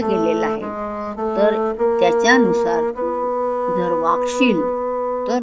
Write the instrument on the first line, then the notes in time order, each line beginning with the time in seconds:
bassoon
0.00 A3
0.60 G#3
1.15 A3
1.77 A#3
2.94 B3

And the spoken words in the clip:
गेलेलं आहे तर त्याच्यानुसार तू जर वागशील तर